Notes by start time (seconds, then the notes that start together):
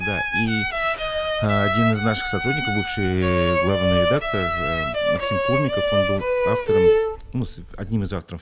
0.00 G#5
0.47 F#5
0.71 E5
0.97 D#5
1.48 E5
1.94 F#5
3.21 C#5
3.69 D5
4.21 E5
4.94 D5
5.19 C#5
5.69 D5
6.20 B4
6.66 A4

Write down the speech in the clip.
Да. И а, один из наших сотрудников, бывший главный редактор э, Максим Курников, он был автором, ну, одним из авторов